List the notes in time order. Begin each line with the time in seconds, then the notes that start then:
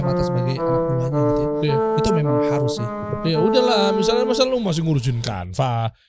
0.00 F3
0.55 E3
1.10 D3
1.66 A3
2.21 D3
2.75 G#3
3.33 A3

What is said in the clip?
kacamata sebagai anak buahnya gitu ya. Iya. Itu memang harus sih. Ya udahlah, misalnya masa lu masih ngurusin Canva,